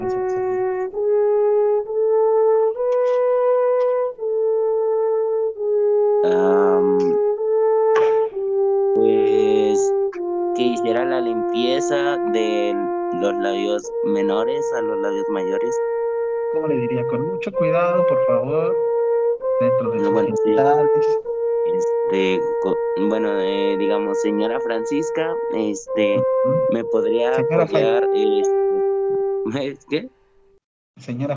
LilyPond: \new Staff \with { instrumentName = "horn" } { \time 4/4 \tempo 4 = 65 fis'4 gis'4 a'4 b'4~ | b'8 a'4. gis'2 | a'4 g'2 f'4~ | f'2. ais'4~ |
ais'2. c''4 | ais'4 c''8 ais'8 a'4 ais'4~ | ais'1 | c''4 ais'4 g'2 | }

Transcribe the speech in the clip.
esa- esa- Am, pues que hiciera la limpieza de los labios menores a los labios mayores. ¿Cómo le diría? Con mucho cuidado, por favor, dentro de sus Bueno, sí. genitales. Este, bueno, eh, digamos, señora Francisca, este, me podría Señora apoyar, este, ¿es qué? Señora